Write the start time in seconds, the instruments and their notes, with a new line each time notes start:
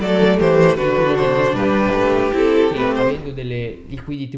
0.00 cello F#3, viola A3, violin A4 D5
0.39 cello E3, violin G4 C5
0.76 cello D3, viola D4, violin F#4 B4
1.17 violin C5
1.54 cello G3, violin G4 B4
1.93 cello A3
2.32 cello C4, viola E4, violin A4
2.74 cello A3, viola C4, violin B4
2.94 violin C5